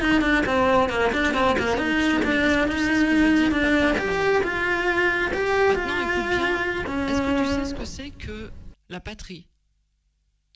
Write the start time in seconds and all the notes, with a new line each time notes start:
0.00 D#4
0.21 D4
0.46 C4
0.89 A#3
1.12 D4
1.34 C4
1.58 A#3
1.77 D#4
2.24 D4
2.67 D#4
3.51 D4
3.98 G4
4.43 F4
5.33 G4
5.75 F4
6.86 C#4